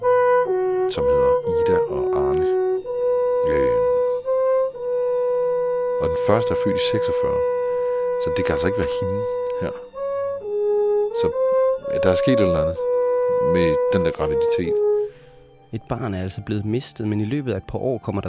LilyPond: \new Staff \with { instrumentName = "horn" } { \time 4/4 \tempo 4 = 127 b'4 fis'4 b'4 ais'4 | fis'2 b'2~ | b'4 c''4 b'2~ | b'1~ |
b'1~ | b'4 cis''4 gis'4. ais'8 | c''4 cis''2 b'4~ | b'2 ais'4 gis'4 | }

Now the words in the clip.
Som hedder Ida og Arne. Øh, og den første er født i 46. Så det kan altså ikke være hende her. Så der er sket et eller andet med den der graviditet. Et barn er altså blevet mistet, men i løbet af et par år kommer der